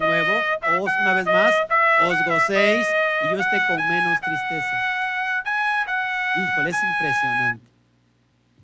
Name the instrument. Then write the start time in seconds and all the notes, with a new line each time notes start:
trumpet
0.00 D#5
0.62 E5
0.85 F#5
1.25 D#5
1.69 E5
2.09 F#5
2.29 E5
2.55 D#5
3.38 F#5
3.77 G#5
4.22 F#5
5.44 G#5
5.86 F#5
6.71 G#5